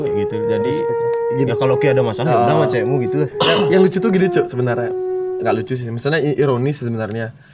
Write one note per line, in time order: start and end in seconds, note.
0.00 0.30 G#4
0.30 1.49 A#4
1.49 2.09 G#4
2.10 3.30 F#4
3.31 3.91 G#4
3.92 4.19 F#4
4.19 4.49 F4
4.50 5.70 F#4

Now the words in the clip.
kayak gitu. Jadi ya. kalau kayak ada masalah ya udah sama cewekmu gitu lah. Yang, yang lucu tuh gini cuk sebenarnya. Nggak lucu sih misalnya ironis sebenarnya.